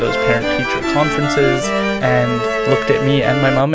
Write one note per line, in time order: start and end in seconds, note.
0.00 0.41 A3
0.00 0.20 C5
0.00 0.40 C5
0.00 0.41 F5
0.22 0.41 A4
0.40 0.61 B3
0.40 0.61 D4
0.40 0.60 D5
0.40 0.81 G5
0.63 0.83 E4
0.63 0.82 G4
0.63 0.80 B4
0.80 1.03 C#4
0.80 1.02 E4
0.80 1.40 E5
0.80 0.98 A5
0.98 1.21 A3
0.98 1.10 D4
0.98 1.18 G5
1.10 1.20 C#4
1.21 1.61 D4
1.21 1.40 D4
1.21 1.62 F5
1.40 1.60 F4
1.40 2.00 D5
1.61 2.02 G3
1.61 2.01 A#4
1.61 1.82 E5
1.82 2.00 G5
2.00 3.22 A3
2.00 3.61 A4
2.00 3.21 C#5
2.00 3.20 E5
3.21 3.61 D4
3.21 3.61 D5
3.21 3.61 F5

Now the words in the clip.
those parent teacher conferences and looked at me and my mom